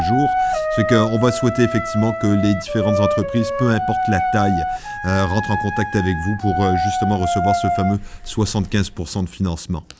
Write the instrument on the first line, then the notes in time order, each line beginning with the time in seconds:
flute
0.00 F#5
0.53 D#5
1.05 E5
2.67 D5
3.21 C#5
3.72 F#5
4.83 G#5
6.39 F#5
7.17 F5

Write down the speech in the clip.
jour. C'est qu'on va souhaiter effectivement que les différentes entreprises, peu importe la taille, euh, rentrent en contact avec vous pour justement recevoir ce fameux 75% de financement.